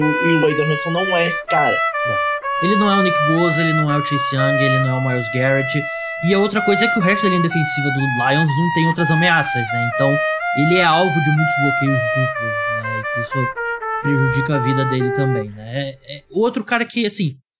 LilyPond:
\new Staff \with { instrumentName = "trumpet" } { \time 4/4 \tempo 4 = 124 b'4 cis''4 d''4 e''4 | d''4 cis''4 d''4 e''4 | cis''4 dis''4 e''2~ | e''4. f''4 cis''4 fis''8~ |
fis''8 gis''4 ais''4 gis''4 g''8 | f''8 dis''4 f''4 g''4 f''8~ | f''8 dis''4 d''4 c''8 d''8 c''8 | ais'8 a'8 ais'4 a'4 g'4 | }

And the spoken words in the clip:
O, e o Aidan Hudson não é esse cara. É. Ele não é o Nick Bosa, ele não é o Chase Young, ele não é o Miles Garrett. E a outra coisa é que o resto da linha defensiva do Lions não tem outras ameaças, né? Então, ele é alvo de muitos bloqueios duplos, né? E que isso prejudica a vida dele também, né? É, é outro cara que, assim,